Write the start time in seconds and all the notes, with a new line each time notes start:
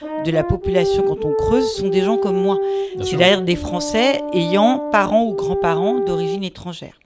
0.01 D#4
0.31 F4
0.60 G4
1.17 A4
1.73 G4
2.89 F#4
3.50 D4
5.25 G4